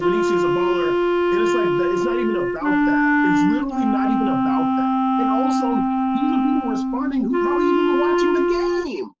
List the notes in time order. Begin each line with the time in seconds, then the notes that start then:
0.00 F4
2.60 D4
3.66 C4
7.30 F4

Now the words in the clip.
Vinicius is a baller." And it's like that. It's not even about that. It's literally not even about that. And also, these are people responding who probably ain't even watching the game.